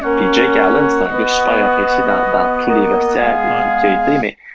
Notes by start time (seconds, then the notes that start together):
0.00 A#3 C#4 F#4 C#5
1.07 B3 D#5
2.66 A#3
3.19 G#3 G#4 F5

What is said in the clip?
Puis Jake Allen, c'est un gars super apprécié dans, dans tous les vestiaires qui, Ouais. qui- qui a été. Mais